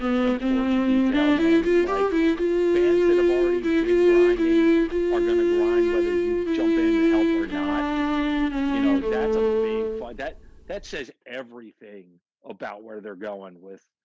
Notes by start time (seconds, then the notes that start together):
0.00 B3
0.40 C4
1.13 D4
1.38 E4
1.63 F4
1.87 G4
2.12 E4
2.37 F4
3.63 E4
3.85 F4
4.38 E4
4.91 F4
6.46 E4
7.51 D4
8.51 C#4
9.01 A3